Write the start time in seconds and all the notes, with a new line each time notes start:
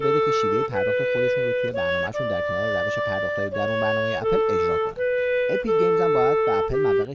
0.00 A4
0.71 B4
1.73 C#5
2.13 D5
3.51 C#5
4.22 A4
4.96 B4
5.65 A4
6.71 G4